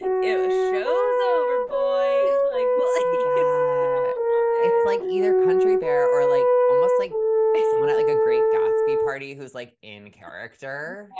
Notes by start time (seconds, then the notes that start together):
0.01 F#4
0.84 B4
1.69 C#5
2.52 B4
4.16 A#4
5.00 F#4
5.81 B4
7.10 A4